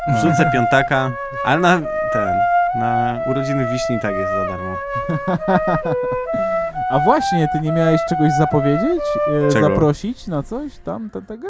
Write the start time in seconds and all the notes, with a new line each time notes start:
0.00 F5
0.91 C#5
1.81 D#5
2.24 F5
2.68 F#5
3.14 E5
4.03 D#5
4.47 C#5
5.37 D#5
5.82 B4
6.26 E5
6.72 F#5
7.18 G5
7.38 F#5
7.66 E5
8.08 F#5
8.50 E5
8.96 D5
9.40 C5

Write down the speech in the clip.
Wrzucę piątaka, ale na ten, na urodziny wiśni tak jest za darmo. A właśnie, ty nie miałeś czegoś zapowiedzieć? E, Czego? Zaprosić na coś tam, te- tego?